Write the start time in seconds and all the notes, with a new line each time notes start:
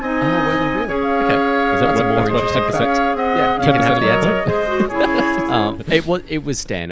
0.00 C4 D#4 D#5 G#5
0.86 C#4 G#4 C#5
1.02 F5
2.28 G#3 C5 D#5
2.72 C#4 C#5 F5
3.14 C4 D#5 F#5
3.56 C#4 C#5 F5
3.98 F#3 A#4 D#5
4.44 G#3 G#4 C5
4.66 F#4
4.87 C#3 E4 G#4 C#5